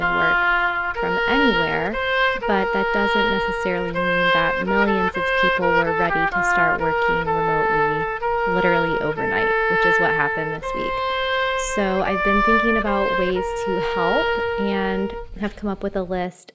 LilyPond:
\new Staff \with { instrumentName = "oboe" } { \time 4/4 \tempo 4 = 126 f'2 ais'2 | c''4 ais'2.~ | ais'16 c''4. ais'8 a'8 c''4 ais'16~ | ais'16 a'8 g'8 f'4 ais'4 a'8.~ |
a'4~ a'16 ais'2 a'8.~ | a'2~ a'16 c''4.~ c''16~ | c''4~ c''16 d''4.~ d''16 c''4 | ais'1 | }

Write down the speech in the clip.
and work from anywhere. But that doesn't necessarily mean that millions of people were ready to start working remotely literally overnight, which is what happened this week. So I've been thinking about ways to help and have come up with a list